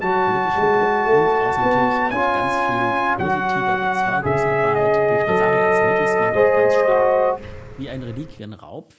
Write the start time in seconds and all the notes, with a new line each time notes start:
0.00 F#3 F#4 C#5 A5
0.56 G#3
1.05 A3
1.62 B3
2.10 C#4 F4 G#5
3.18 F#3 F#4 F#5
4.22 C#3 G#4 E5
4.75 D#5
5.27 F#3 A4
6.34 G#3 G#4 C5
6.87 F#4